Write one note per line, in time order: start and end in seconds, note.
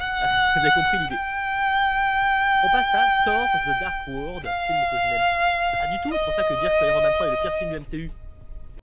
0.00 1.10 F#5
1.10 4.43 G5
4.44 6.11 F5
6.11 7.77 D#5